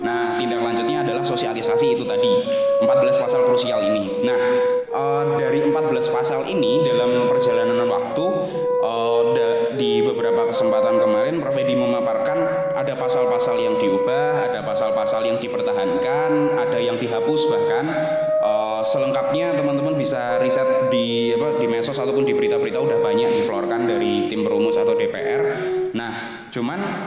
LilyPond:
\new Staff \with { instrumentName = "horn" } { \time 4/4 \tempo 4 = 74 f'2 ais'8 b'8 cis''4 | b'8 dis''8 b'4 ais'2 | b'2 cis''8 b'8 ais'4 | gis'8 ais'8 c''4 cis''2 |
b'2 cis''4 b'4~ | b'4 ais'4 dis''4 cis''4~ | cis''4 c''4 ais'4 gis'4 | ais'4 f'4 ais'4 gis'8 fis'8 | }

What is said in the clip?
Nah, tindak lanjutnya adalah sosialisasi itu tadi. 14 pasal krusial ini. Nah, uh, dari 14 pasal ini dalam perjalanan waktu da, di beberapa kesempatan kemarin Prof Edi memaparkan ada pasal-pasal yang diubah, ada pasal-pasal yang dipertahankan, ada yang dihapus bahkan selengkapnya teman-teman bisa riset di apa di medsos ataupun di berita-berita udah banyak diflorkan dari tim perumus atau DPR. Nah, cuman